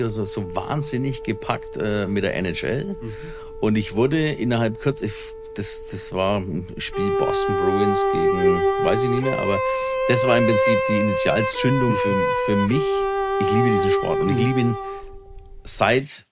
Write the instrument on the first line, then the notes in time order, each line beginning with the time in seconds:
violin
0.00 A4
6.92 G4
9.22 C5
11.54 B4
12.69 G4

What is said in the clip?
oder so, so wahnsinnig gepackt äh, mit der NHL. Mhm. Und ich wurde innerhalb kurz, ich, das, das war ein Spiel Boston Bruins gegen, weiß ich nicht mehr, aber das war im Prinzip die Initialzündung mhm. für, für mich. Ich liebe diesen Sport und mhm. ich liebe ihn seit